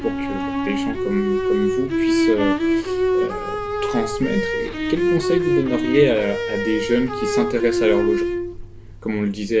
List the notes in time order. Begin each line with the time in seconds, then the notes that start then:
0.00 C#4
0.94 F#4
1.90 E4
2.36 D4
2.58 E4
2.85 F#4
3.29 G#4
4.22 A#4
4.73 D#4
4.96 F4
5.19 F#4
5.40 F4
5.66 D#4
6.17 A#4
7.08 G#4
7.58 F4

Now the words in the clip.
pour que bah, des gens comme, comme vous puissent transmettre. Et quels conseils vous donneriez à, des jeunes qui s'intéressent à l'horlogerie? Comme on le disait